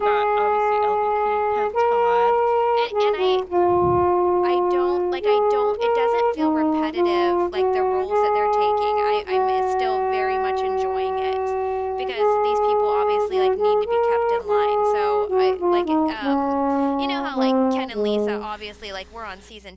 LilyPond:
\new Staff \with { instrumentName = "saxophone" } { \time 4/4 \tempo 4 = 104 gis'2. ais'4~ | ais'4 gis'8 fis'8 f'2~ | f'4 gis'4 ais'4 dis'4 | f'4 fis'4 gis'2 |
fis'1~ | fis'4 gis'2 fis'8 gis'8 | ais'4 gis'4. fis'8 f'8 dis'8 | cis'2 c'4 gis4 | }